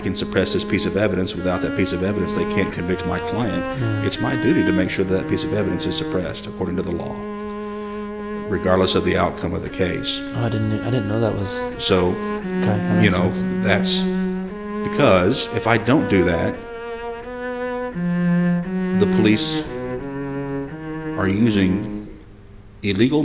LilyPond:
\new Staff \with { instrumentName = "cello" } { \time 4/4 \tempo 4 = 87 gis2 cis'4 gis4 | ais4 c'8 cis'8 dis'4 dis4~ | dis4 gis2.~ | gis2 cis'2~ |
cis'8 b8 ais8 gis8 fis8 f8 fis4~ | fis4 gis4 ais4 b4 | ais4 b4 f4 fis4 | dis8 b,8 cis4 dis4 gis,4 | }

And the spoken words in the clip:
can suppress this piece of evidence. Without that piece of evidence, they can't convict my client. Mm. It's my duty to make sure that that piece of evidence is suppressed according to the law, regardless of the outcome of the case. Oh, I didn't. I didn't know that was So okay. That you know sense. that's because if I don't do that, the police are using illegal